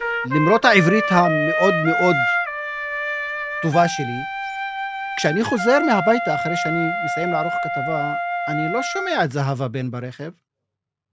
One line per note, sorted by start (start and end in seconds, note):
0.00 0.29 A#4
0.30 0.61 C5
0.62 1.22 D5
1.22 1.84 D#5
1.84 2.46 F5
2.46 3.69 D5
3.71 5.41 G5
5.43 5.57 G#5
5.57 9.28 F5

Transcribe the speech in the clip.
למרות העברית המאוד מאוד טובה שלי, כשאני חוזר מהביתה אחרי שאני מסיים לערוך כתבה, אני לא שומע את זהבה בן ברכב.